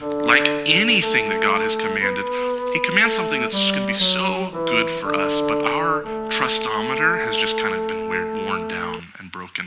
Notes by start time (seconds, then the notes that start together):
0.00 D3
1.00 A3
2.00 B3
3.00 A3
3.51 G3
3.99 F#3
4.52 E3
5.02 D3
6.03 A3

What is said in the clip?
like anything that God has commanded, he commands something that's going to be so good for us, but our trustometer has just kind of been worn down and broken.